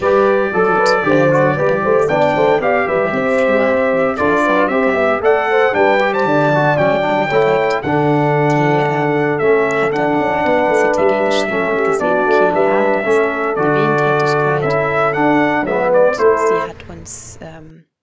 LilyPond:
<<
  \new Staff \with { instrumentName = "trumpet" } { \time 4/4 \tempo 4 = 115 d''1 | g''4 f''8 e''2~ e''8 | d''4 e''4 fis''4 g''8. a''16~ | a''4 g''2 fis''4~ |
fis''2 e''4 fis''4~ | fis''4 e''2 d''4 | e''2 d''2 | e''4 fis''4 e''8 d''8 c''4 | }
  \new Staff \with { instrumentName = "horn" } { \time 4/4 b'4 a'8 b'8 c''4 b'8 c''8 | d''8 c''8 d''8 b'8 c''2 | a'8 b'8 c''8 e''8 d''8 c''8 b'8. c''16 | d''2 cis''4 a'4~ |
a'1 | b'2 a'8 g'8 fis'4 | b'4 a'2.~ | a'2 b'4 a'4 | }
  \new Staff \with { instrumentName = "trombone" } { \time 4/4 g'4 a'4 g'8 fis'8 g'4 | d'4 g'2. | f'4 g'4 a'4 d'8 g'8~ | g'8 fis'8 cis'8 d'8 e'4 d'4~ |
d'2 cis'4 d'4~ | d'2 cis'4 d'4~ | d'4 cis'4 fis'2 | e'4 d'4 b4 e'4 | }
  \new Staff \with { instrumentName = "tuba" } { \time 4/4 g4 fis4 d4 g8 a8 | b8 a8 b8 g8 c'2 | d'4 c'8 b8 a4 g4 | d4 fis4 a4 d4~ |
d2 a4 d'8 cis'8 | b8 a8 g4 a4 b8 a8 | g4 a4 d2 | cis'4 d'4 gis4 a4 | }
>>